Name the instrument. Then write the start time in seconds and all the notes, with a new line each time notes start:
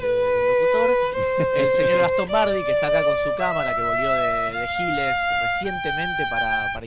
violin
0.00 B4
1.13 C5
2.28 D5
3.39 E5
4.52 F5
5.64 G5